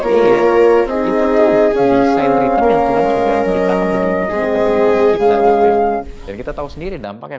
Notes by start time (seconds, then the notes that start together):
0.00 A#3 F4 A#4 C#5
0.85 C4 D#4 G#4 D#5
1.73 C#4 F5
2.19 C4
2.59 A#3 A#4
3.02 G#3
3.44 F#3 D#5
4.28 G#3 C4 G#4
5.18 C#3 G#3 F5